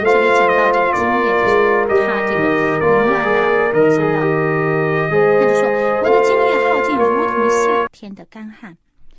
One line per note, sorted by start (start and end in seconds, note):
0.00 0.92 A3
0.00 1.88 F4
0.00 0.93 C5
0.00 0.48 F5
0.48 0.71 D#5
0.73 0.92 F5
0.92 1.42 A#3
0.92 5.09 A#4
0.92 1.84 D5
1.44 1.90 G#3
1.88 2.34 G3
1.88 2.81 G4
1.88 2.80 D#5
2.34 2.80 D#3
2.80 3.72 A#3
2.80 3.04 F4
2.80 3.72 D5
3.06 3.24 G4
3.24 3.70 G#4
3.72 5.10 D#3
3.72 3.97 A#4
3.72 6.04 D#5
3.97 4.21 G#4
4.21 5.10 G4
5.10 6.02 G#3
5.10 6.02 G#4
5.10 6.96 C5
6.02 6.95 A3
6.02 7.87 F4
6.02 6.96 F5
6.96 7.87 A#3
6.96 7.87 A#4
6.96 7.87 C#5